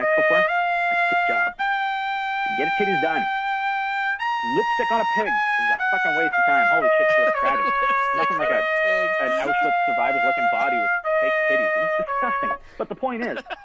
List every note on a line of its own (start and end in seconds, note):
0.00 0.48 D#5
0.48 1.53 F5
1.58 4.19 G5
4.19 5.24 A#5
5.25 5.78 G#5
5.78 6.31 F#5
6.32 6.81 F5
6.81 7.34 D#5
7.34 8.38 C#5
8.38 9.43 D#5
9.46 11.04 F5
11.04 12.06 D#5
12.06 12.59 C#5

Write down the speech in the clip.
Mexico for? A tit job. To get her titties done. Lipstick on a pig. It was a fucking waste of time. Holy shit, she looked tragic. Nothing like on a- pig. An Auschwitz survivor's looking body with fake titties. It was disgusting. But the point is,